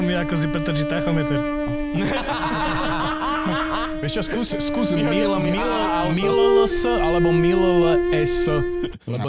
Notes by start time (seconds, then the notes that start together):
0.00 D4
2.24 D#4
4.49 D4
5.58 D#4
6.18 G4
6.69 F4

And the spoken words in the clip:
mi, ako si pretočí tachometer. Vieš čo, skús, skús mil, mil, mills alebo mills, lebo